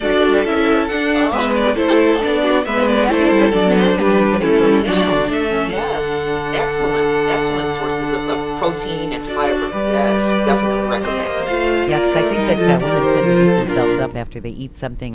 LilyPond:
<<
  \new Staff \with { instrumentName = "violin" } { \time 4/4 \tempo 4 = 136 d''4 e''4 fis''4 e''8 d''8 | c''4 d''4 e''8 d''8 c''4 | d''8 c''8 b'4 a'4 d''4 | e''4 fis''2.~ |
fis''1~ | fis''4 d''2.~ | d''4 dis''4 f''4 d''4 | dis''4 d''8 c''4. ais'4 | }
  \new Staff \with { instrumentName = "violin" } { \time 4/4 a'2. b'4 | a'4. fis'8 b'4 a'4~ | a'4 g'4 e'4 fis'4 | a'1~ |
a'1~ | a'2 b'2~ | b'4 c''2 ais'4~ | ais'8 a'8 ais'4. a'8 f'4 | }
  \new Staff \with { instrumentName = "viola" } { \time 4/4 fis'4 e'4 d'4 b4 | e'4 d'4 b4 e'4 | d'2 cis'4 d'4~ | d'8 cis'8 d'2.~ |
d'1~ | d'4 fis'4 g'2~ | g'2 f'2 | dis'8 f'8 g'4 f'8. dis'16 d'4 | }
  \new Staff \with { instrumentName = "cello" } { \time 4/4 d'4 cis'4 d'4 gis4 | a4 b4 gis4 a8 g8 | fis4 g4 a8 g8 fis8 d8 | a4 d2.~ |
d1~ | d4 d'4 g2~ | g4 c'8 ais8 a4 ais8 a8 | g8 f8 dis4 f4 ais,4 | }
>>